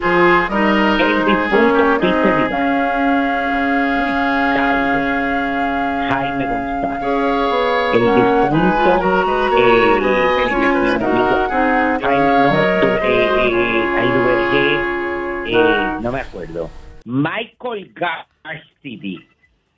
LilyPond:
<<
  \new Staff \with { instrumentName = "flute" } { \time 4/4 \tempo 4 = 120 c''4 dis''4 c''4 cis''4 | dis''4 f''2.~ | f''1~ | f''1 |
fis''4 gis''4 ais''2 | gis''2 fis''2 | f''4 dis''2 cis''4~ | cis''2. ais'4 | }
  \new Staff \with { instrumentName = "oboe" } { \time 4/4 gis'4 ais'4. gis'4 g'8 | gis'1~ | gis'1~ | gis'2 cis''2~ |
cis''4 b'4 ais'8 b'8 cis''4 | dis''4 cis''8 b'8 ais'4 gis'4 | cis''2 c''4 gis'4~ | gis'2. fis'4 | }
  \new Staff \with { instrumentName = "clarinet" } { \time 4/4 f'4 dis'2 cis'4 | dis'4 cis'2.~ | cis'1~ | cis'2 gis'2 |
cis'4 dis'8 f'8 fis'2~ | fis'4 f'4 fis'4 dis'4 | gis'4 ais'4 gis'8 fis'8 f'4~ | f'2. dis'4 | }
  \new Staff \with { instrumentName = "bassoon" } { \time 4/4 f4 g4 gis4 ais4 | c'4 cis'2 cis4~ | cis1~ | cis2 cis'4 b4 |
ais4 gis4 fis8 gis8 ais4 | b4 cis'4 dis'4 c'4 | cis'4 fis4 gis4 cis4~ | cis2. dis4 | }
>>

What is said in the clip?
El difunto Peter Hidalgo, Uy. Cairo, Jaime González, el difunto eh, Felipe Dios mi amigo Jaime, no, Du- eh, eh, ay, Duvergé, eh, no me acuerdo, Michael Garcidi,